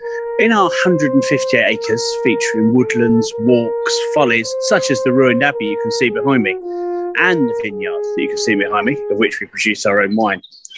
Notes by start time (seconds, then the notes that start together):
0.00 A#4
0.57 C5
1.66 A#4
2.77 A4
3.30 A#4
4.42 C5
5.51 A#4
6.07 G#4
6.34 F#4
6.60 F4
7.15 A#4
7.68 G#4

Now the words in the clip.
In our 158 acres, featuring woodlands, walks, follies, such as the ruined abbey you can see behind me, and the vineyards that you can see behind me, of which we produce our own wine.